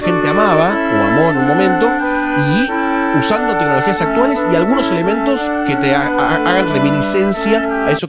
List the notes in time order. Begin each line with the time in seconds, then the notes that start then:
0.00 D4 F#4 A4 D5
0.66 C#4 E4 E5
1.32 C4 D4 F#5
1.99 B3 B4 G5
2.67 C#4 E4 A4
3.32 D4 F#5
3.97 A3 C#4 E5
4.33 B3 D4
4.64 C#4 E4
5.00 A3 C#4
5.32 D4 F#5
5.65 C#4
6.01 B3 B4
6.33 A3
6.66 G3 E5
7.33 A3 C#4 A4
7.69 G4